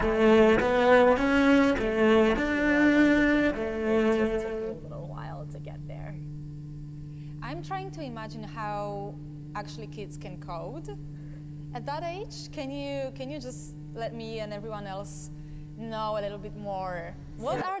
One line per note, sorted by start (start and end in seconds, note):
0.01 0.59 A3
0.59 1.17 B3
1.17 1.76 C#4
1.79 2.36 A3
2.36 3.53 D4
3.54 4.71 A3
4.71 17.61 D3